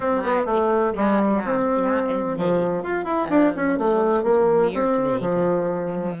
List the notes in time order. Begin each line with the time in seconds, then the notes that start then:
0.00 C4
0.23 B3
0.45 A3
0.95 G3
1.44 C4
2.37 F3
2.83 F4
3.04 E4
3.29 D4
3.55 C#4
3.78 A3
4.23 A#3
4.74 C4
5.20 F3